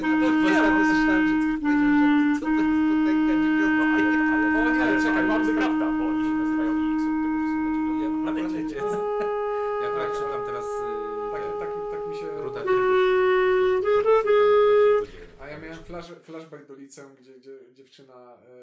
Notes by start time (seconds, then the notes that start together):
0.00 D#4
1.60 D4
2.41 D#4
8.72 G#4
12.64 F#4
13.82 G#4
14.03 A4
14.24 G#4